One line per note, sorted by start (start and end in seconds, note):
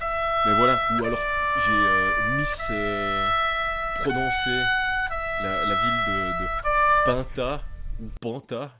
0.00 1.02 E5
1.03 2.56 D5
2.58 4.08 E5
4.08 5.10 F#5
5.10 6.62 E5
6.64 7.14 D5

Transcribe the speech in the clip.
Mais voilà. Ou alors, j'ai euh, miss euh, prononcé la, la ville de, de Pinta ou Panta,